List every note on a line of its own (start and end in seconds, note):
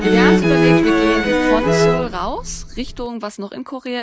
0.00 0.42 F#3
0.00 0.41 D#4
0.00 0.42 A4
0.00 0.41 F#5
0.41 0.82 E3
0.41 1.24 E4
0.41 0.83 G#4
0.41 0.82 G#5
0.82 1.23 A3
0.82 1.24 C#5
0.82 1.64 F#5
1.24 1.64 B3
1.24 1.61 D#4
1.24 2.05 B4
1.61 2.05 E3
1.61 2.02 G#4
1.61 2.06 E5